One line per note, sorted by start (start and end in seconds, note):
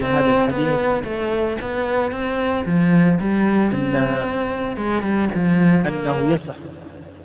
0.00 0.49 C4
0.49 1.03 B3
1.04 1.57 A3
1.61 2.11 B3
2.11 2.64 C4
2.65 3.18 F3
3.20 3.72 G3
3.72 4.76 C4
4.76 5.02 G#3
5.02 5.29 G3
5.34 5.86 F3
5.86 6.37 A#3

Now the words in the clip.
هذا الحديث أن أنه يصح